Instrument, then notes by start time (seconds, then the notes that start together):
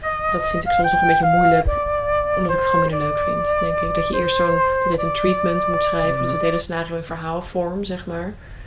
flute
0.02 D#5
0.65 F5
0.83 G5
1.22 F5
1.66 D5
2.48 C5
2.91 D5
4.12 C5
4.97 D5